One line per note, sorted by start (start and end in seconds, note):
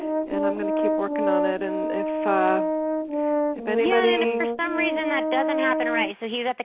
0.00 0.25 D#4
0.30 0.54 D4
0.54 1.04 D#4
1.04 1.54 D4
1.54 3.07 D#4
3.07 3.56 D4
3.56 4.58 A#3
4.61 6.11 D#4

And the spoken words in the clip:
and I'm going to keep working on it. And if uh if yeah and if for some reason that doesn't happen right so he's at the